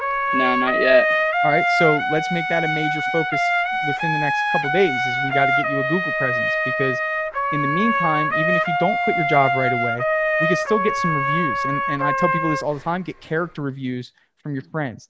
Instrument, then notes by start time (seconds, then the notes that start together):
trumpet
0.00 C#5
0.66 D#5
1.32 F5
1.98 F#5
3.31 F5
3.64 F#5
3.99 G#5
4.64 F#5
5.30 F5
5.64 D#5
7.34 C#5
8.31 D#5
8.65 F5
9.99 D#5
10.66 C#5
11.98 C5